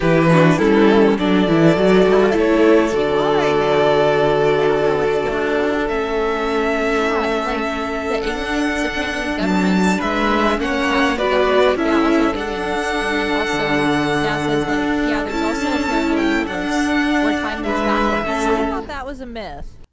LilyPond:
<<
  \new Staff \with { instrumentName = "violin" } { \time 4/4 \tempo 4 = 102 b'4 a'4 d''2 | cis''4 d''2.~ | d''2 e''2~ | e''2 fis''2 |
a''4 e''4 fis''4 d''4 | e''4 fis''2.~ | fis''2 a''4. g''8 | fis''2 e''2 | }
  \new Staff \with { instrumentName = "violin" } { \time 4/4 g'8 fis'8 e'4 a'2~ | a'1~ | a'1~ | a'1~ |
a'4 b'4 cis''4 b'4 | a'1~ | a'1~ | a'2 b'4 a'4 | }
  \new Staff \with { instrumentName = "viola" } { \time 4/4 e'8 d'8 cis'4 d'8 e'8 fis'4 | e'4 fis'2.~ | fis'2 cis'2~ | cis'2 d'2~ |
d'2 cis'4 fis'4 | e'4 d'2.~ | d'2 e'8 d'8 e'4 | d'2. cis'4 | }
  \new Staff \with { instrumentName = "cello" } { \time 4/4 e4 g4 fis8 e8 fis8 g8 | a4 d2.~ | d4 d'4 a2~ | a2 d'2 |
fis4 gis4 ais4 b4 | cis'4 d'2 d4~ | d4 d'4 cis'2 | d'2 gis4 a4 | }
>>